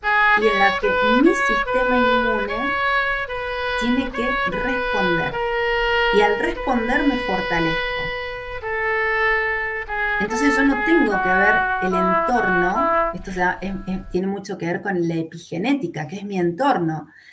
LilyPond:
\new Staff \with { instrumentName = "oboe" } { \time 4/4 \tempo 4 = 146 gis'4 cis''4 b'4 cis''4 | b'2 cis''2 | b'2 cis''4 b'4~ | b'4 ais'2. |
b'1~ | b'4 a'2. | gis'4 a'4 gis'4 fis'4~ | fis'4 e'4 fis'4 e'4 | }